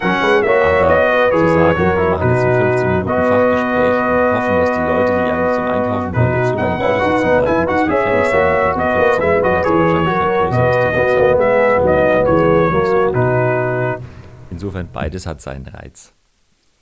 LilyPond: <<
  \new Staff \with { instrumentName = "trumpet" } { \time 4/4 \tempo 4 = 137 fis''4 e''4 dis''4 cis''4~ | cis''4 b'2 dis''4~ | dis''1~ | dis''2 b'4 fis''4~ |
fis''4 gis''8 fis''8 e''2 | dis''4 e''8 dis''8 cis''2 | dis''2 e''4 dis''4 | cis''2 b'2 | }
  \new Staff \with { instrumentName = "horn" } { \time 4/4 ais'8 b'8 cis''4. b'4. | ais'4 fis'2 b'4~ | b'1~ | b'2 fis'4 b'4~ |
b'2 cis''2 | b'2. ais'4 | b'4 fis'4 gis'4 dis'4 | gis'4 fis'2. | }
  \new Staff \with { instrumentName = "trombone" } { \time 4/4 cis'4 fis'2 gis'4 | fis'8 e'8 dis'2 fis'4~ | fis'1~ | fis'2 dis'4. e'8 |
fis'8 dis'8 e'8 fis'8 gis'4 fis'4~ | fis'4 e'8 fis'8 gis'4 fis'4~ | fis'4 b2.~ | b4 ais4 dis'2 | }
  \new Staff \with { instrumentName = "tuba" } { \time 4/4 fis8 gis8 ais4 b4 e4 | fis4 b,2 b4~ | b1~ | b2 b,4 b8 cis'8 |
dis'8 b8 e'8 dis'8 cis'8 b8 ais4 | b8 ais8 gis8 fis8 e4 fis4 | b,4 b8 ais8 gis4 fis4 | e4 fis4 b,2 | }
>>